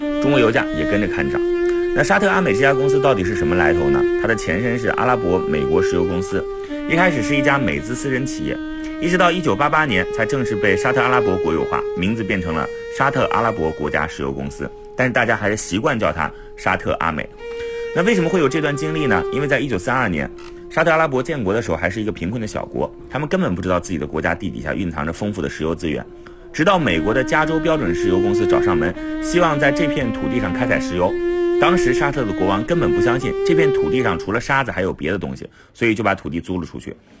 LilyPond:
\new Staff \with { instrumentName = "viola" } { \time 4/4 \tempo 4 = 56 d'8 dis'8 f'4 g'4 f'4 | g'2~ g'16 d'4 dis'8.~ | dis'4~ dis'16 gis'2 ais'8.~ | ais'4~ ais'16 gis'2~ gis'8.~ |
gis'16 ais'4 g'4 f'4.~ f'16~ | f'1~ | f'4 dis'4 f'4 dis'8 d'8 | c'4 f'4 dis'8 f'8 g'4 | }